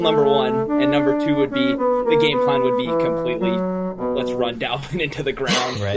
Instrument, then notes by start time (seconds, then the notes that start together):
bassoon
0.00 A3
0.66 D4
1.50 C#4
1.77 B3
2.04 A#3
2.30 B3
2.84 E3
3.39 F#3
3.97 B2